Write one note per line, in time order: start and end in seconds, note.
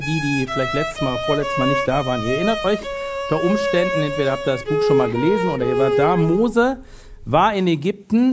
0.00 0.47 G#5
0.47 0.93 E5
0.95 1.41 D#5
1.41 1.88 C#5
1.88 2.81 D#5
2.82 4.65 C#5
4.65 5.11 G#4
5.14 5.58 A#4
5.58 6.51 G#4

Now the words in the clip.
die, die vielleicht letztes Mal, vorletztes Mal nicht da waren. Ihr erinnert euch unter Umständen, entweder habt ihr das Buch schon mal gelesen oder ihr wart da, Mose war in Ägypten.